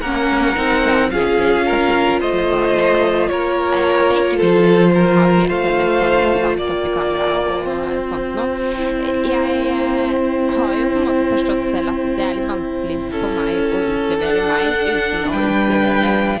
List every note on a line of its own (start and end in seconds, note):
0.00 0.56 A#3
0.00 0.55 C#4
0.00 1.09 A#4
0.00 1.09 F#5
0.55 1.11 C4
0.55 1.10 D#4
1.10 2.21 C#4
1.10 8.75 F4
1.10 1.66 G#4
1.10 2.19 F5
1.66 2.20 A#4
2.20 3.30 A3
2.20 3.29 C5
2.20 3.28 D#5
3.28 4.39 A#3
3.28 4.36 A#4
3.28 4.37 C#5
4.36 5.49 F3
4.36 4.90 A4
4.36 5.48 C5
4.94 5.47 A#4
5.47 6.57 A3
5.47 6.56 C5
5.47 6.57 F5
6.57 7.65 A#3
6.57 7.65 D5
6.57 14.20 G5
7.65 13.10 C4
7.65 13.10 C5
8.76 14.21 E4
13.11 14.18 C#4
13.11 15.29 A4
14.18 15.27 D4
14.18 16.38 D4
14.18 15.29 F#5
15.30 16.38 G3
15.30 16.38 B4
15.30 16.38 G5